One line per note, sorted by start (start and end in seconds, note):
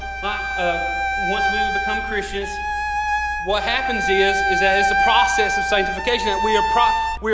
0.00 2.40 G5
2.41 3.59 G#5
3.59 5.97 G5
5.97 7.17 A5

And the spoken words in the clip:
like uh, once we become Christians what happens is, is that it's a process of sanctification, that we are, pro- we